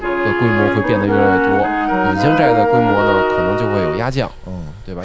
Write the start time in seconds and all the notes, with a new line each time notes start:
0.00 C#3 F4 G#4 C#5
0.55 C#4
0.80 B3 D#4
1.04 A#3 C#4 F#4 F#5
1.59 G#3 D#4 G#4
1.87 F#3 A#4
2.14 G#3 B4 F5
2.42 A#3 A#4
2.70 D4
2.94 D#3 F#4 D#5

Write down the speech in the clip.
的规模会变得越来越多，隐性债的规模呢可能就会有压降，嗯，对吧？